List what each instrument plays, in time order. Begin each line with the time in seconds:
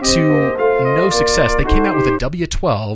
0.00 tuba C4, trombone G4, horn C5, trumpet D#5
0.28 tuba A#3
0.57 tuba A3, trombone F4, trumpet F5
0.84 trumpet D#5
1.10 tuba A#3, horn A#4, trumpet D5
1.63 tuba D#4, trombone F#4, horn A4, trumpet C5
1.91 horn G4, trombone G4